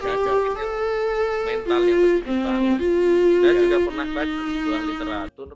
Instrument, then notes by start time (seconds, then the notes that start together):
viola
0.00 G4
0.55 A4
1.66 F4
2.26 C4
2.79 F4
3.89 D#4